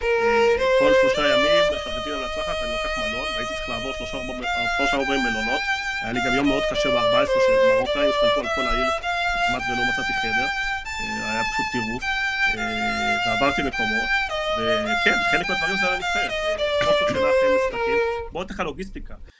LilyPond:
\new Staff \with { instrumentName = "violin" } { \time 4/4 \tempo 4 = 105 ais'4 c''4 d''4 dis''4~ | dis''2.~ dis''8. f''16~ | f''8. g''2 f''8 dis''8 d''16~ | d''8. c''4 d''4 e''4 f''16~ |
f''8. g''2~ g''16 a''4~ | a''4 g''4 f''2 | g''4 dis''4 f''4 g''4 | f''8 dis''8 d''4 c''4 ais'4 | }